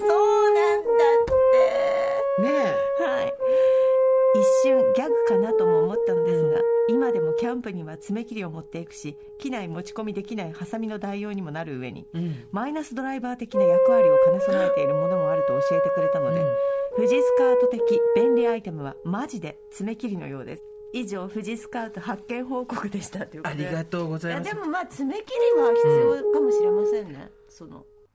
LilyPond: \new Staff \with { instrumentName = "horn" } { \time 4/4 \tempo 4 = 71 gis'4 ais'8 c''8 cis''2 | c''2 ais'8 a'8 ais'4~ | ais'4 gis'2.~ | gis'1 |
c''4 cis''2. | b'4 ais'4 gis'2~ | gis'1~ | gis'2 ais'4 gis'4 | }